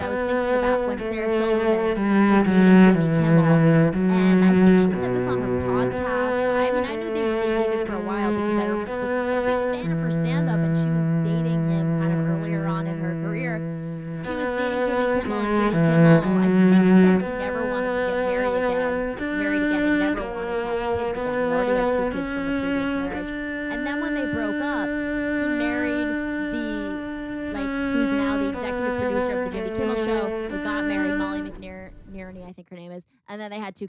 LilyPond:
\new Staff \with { instrumentName = "cello" } { \time 4/4 \tempo 4 = 61 b4 a4 g8 fis8 e4 | fis4 b,4 b4 a4 | gis4 b4 e2~ | e2~ e8 b4 gis8 |
e8 fis4 b2 d'8~ | d'8 ais4 b4 cis'4 d'8~ | d'1 | cis'4 b4 a4 d'4 | }